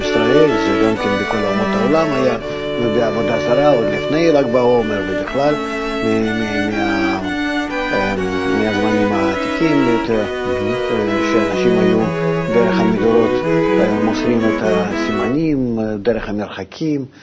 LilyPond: <<
  \new Staff \with { instrumentName = "violin" } { \time 4/4 \tempo 4 = 125 d''4 e''4 fis''4 e''4~ | e''4 d''2.~ | d''2. e''4~ | e''4 fis''4 g''4 fis''4 |
g''4 fis''2 e''4~ | e''4 dis''2 e''4 | dis''4 cis''2 b'4~ | b'2 cis''8 dis''8 e''4 | }
  \new Staff \with { instrumentName = "violin" } { \time 4/4 a'2 d''2 | cis''4 a'2.~ | a'1~ | a'1 |
b'4 fis'4 b'2 | ais'4 b'2.~ | b'2 ais'4 fis'4 | gis'4 dis'4 e'8 fis'8 e'8 fis'8 | }
  \new Staff \with { instrumentName = "viola" } { \time 4/4 fis'4 e'4 b'2 | a'8 g'8 fis'2.~ | fis'2. cis'4~ | cis'4 d'4 e'4 d'4~ |
d'4 cis'4 dis'4 e'8 dis'8 | e'4 fis'2 e'4 | fis'4 gis'4 fis'8 e'8 dis'4 | e'4 b4. a8 b4 | }
  \new Staff \with { instrumentName = "cello" } { \time 4/4 d'4 cis'4 b8 a8 g4 | a4 d2.~ | d2 d'4 a4~ | a4 d'4 cis'4 d'4 |
b4 ais4 b4 cis'4~ | cis'4 b4 ais4 gis4 | fis4 e4 fis4 b,4 | e8 fis8 gis8 a8 gis8 fis8 gis8 ais8 | }
>>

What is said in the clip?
ישראל, זה גם כן בכל אומות העולם היה, ובעבודה זרה, עוד לפני ל"ג בעומר, ובכלל מה, אמ, מהזמנים העתיקים ביותר, mm-hmm. שאנשים היו דרך המדורות אה, מוסרים את הסימנים, דרך המרחקים,